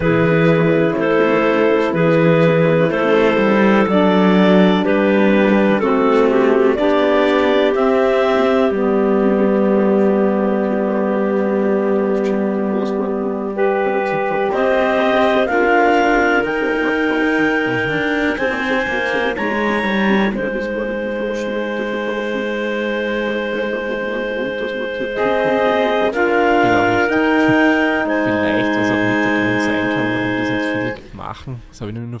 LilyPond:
<<
  \new Staff \with { instrumentName = "clarinet" } { \time 4/4 \tempo 4 = 62 b'4 c''4 b'4 c''4 | d''4 b'4 a'8 g'8 d''4 | e''4 d''2.~ | d''2. dis''4 |
f''4 g''2 gis''4 | ais''4 gis''2.~ | gis''2 dis''4 f''4 | g''4 gis''2. | }
  \new Staff \with { instrumentName = "clarinet" } { \time 4/4 gis'4 a'4 gis'4 a'4~ | a'4 g'4 fis'4 g'4~ | g'1~ | g'2 b'4 c''4 |
ais'2. c''4 | cis''4 c''2.~ | c''2. ais'4~ | ais'4 c''2. | }
  \new Staff \with { instrumentName = "saxophone" } { \time 4/4 e'1 | d'2 c'4 d'4 | c'4 b2.~ | b2 g'2 |
f'4 dis'2.~ | dis'1~ | dis'2 gis'4 f'4 | dis'1 | }
  \new Staff \with { instrumentName = "cello" } { \time 4/4 e4 a4 e4 a8 g8 | fis4 g4 a4 b4 | c'4 g2.~ | g2. c'4 |
d'4 dis'4. d'8 c'8 ais8 | gis8 g8 gis2.~ | gis2 c'4 d'4 | dis'4 gis2. | }
>>